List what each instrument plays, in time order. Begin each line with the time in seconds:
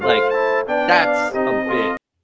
0.00 tuba A3, trombone F4, horn C5, trumpet F5
0.30 trombone E4, trumpet A5
0.66 tuba B3, trombone D4, horn D5, trumpet G5
0.98 trumpet F5
1.29 tuba C4, trombone D#4, horn G4, trumpet D#5
1.64 trombone F4, horn A4